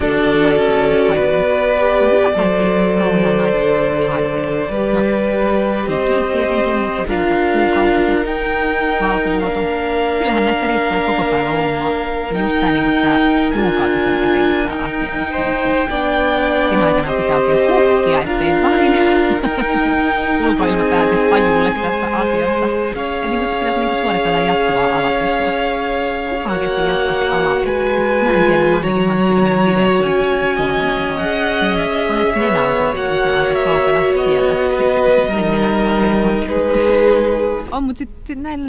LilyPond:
<<
  \new Staff \with { instrumentName = "violin" } { \time 4/4 \tempo 4 = 51 d''1~ | d''4 dis''4 f''4 g''4 | f''2~ f''8 g''4 gis''8~ | gis''8 g''2 dis''4 f''8~ |
f''8 g''4 gis''2 f''8~ | f''2~ f''8 fis''4 gis''8~ | gis''8 ais''4 gis''4 fis''8 e''4 | fis''8 e''8 dis''2 b'4 | }
  \new Staff \with { instrumentName = "violin" } { \time 4/4 a'4 b'4 c''2 | b'4 c''4 ais'2~ | ais'1~ | ais'4 c''8 d''4 c''4 ais'8~ |
ais'4. gis'4 c''4 cis''8~ | cis''2.~ cis''8 b'8~ | b'8 cis''4. dis''4. cis''8~ | cis''4. b'8 ais'4 gis'4 | }
  \new Staff \with { instrumentName = "viola" } { \time 4/4 fis'4. g'8 a'2 | g'2 f'4 dis'4 | d'2~ d'8 dis'4 f'8~ | f'8 dis'4 d'4 g'4 f'8~ |
f'8 dis'2 gis'4.~ | gis'2~ gis'8 fis'4. | f'8 fis'2 gis'4. | fis'2 dis'2 | }
  \new Staff \with { instrumentName = "cello" } { \time 4/4 d'8 cis'8 b4 fis4 d4 | g4 c'4 d'4 dis'4 | ais2~ ais8 dis'4 d'8~ | d'8 dis'4 b4 c'4 d'8~ |
d'8 dis'4 c'4 gis4 cis'8~ | cis'2~ cis'8 ais4 gis8~ | gis8 fis4 cis'2 b8 | ais4 b4 g4 gis4 | }
>>